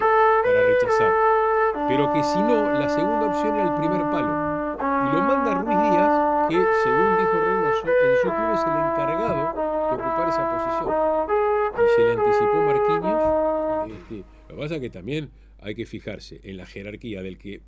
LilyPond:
\new Staff \with { instrumentName = "trombone" } { \time 4/4 \tempo 4 = 138 a'4 b'4 a'2 | d'1~ | d'2. cis'4~ | cis'4 d'2 a'4~ |
a'2 b'4 e'4~ | e'2 dis'4 e'4~ | e'4 dis'4 gis'4 ais'4 | gis'2 dis'2 | }